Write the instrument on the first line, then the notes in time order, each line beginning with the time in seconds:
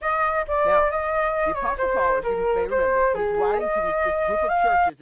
flute
0.01 D#5
0.47 D5
0.91 D#5
1.54 C#5
1.77 C5
2.22 A#4
2.70 C5
3.14 G#4
3.59 D#5
4.48 F5